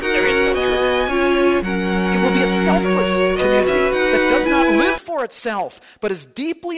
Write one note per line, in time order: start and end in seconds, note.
0.00 0.27 D#4
0.00 1.09 F#4
0.00 0.54 A#4
0.00 0.54 F#5
0.27 0.54 C#4
0.54 1.07 B3
0.54 1.08 D#5
0.54 1.62 G#5
1.07 1.61 C#4
1.07 1.63 F4
1.07 1.62 C#5
1.61 3.36 F#3
1.61 2.83 C#4
1.61 3.38 A#4
1.61 2.84 F#5
2.83 4.44 F#4
2.83 3.36 C#5
3.36 3.63 B3
3.36 4.98 B4
3.36 3.63 D#5
3.66 3.92 C#4
3.66 3.92 E5
3.92 4.46 D#4
3.92 4.45 F#5
4.44 4.98 E4
4.44 4.98 G#5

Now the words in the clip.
There is no truth. It will be a selfless community that does not live for itself, but is deeply